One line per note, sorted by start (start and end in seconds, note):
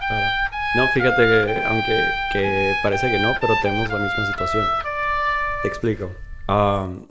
0.00 0.48 G5
0.51 0.99 G#5
0.99 1.46 F5
1.46 2.42 G5
2.42 2.90 G#5
2.91 3.39 G5
3.41 3.64 A5
3.64 3.88 G5
3.89 4.37 F5
4.37 4.84 E5
4.84 5.80 D5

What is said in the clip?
Claro. No, fíjate que, aunque que parece que no, pero tenemos la misma situación. Te explico.